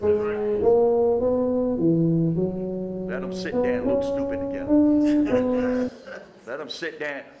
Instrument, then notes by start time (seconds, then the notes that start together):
tuba
0.01 G#3
0.61 A#3
1.20 B3
1.78 E3
2.35 F#3
3.52 B3
3.84 C#4
4.67 D4
5.29 B3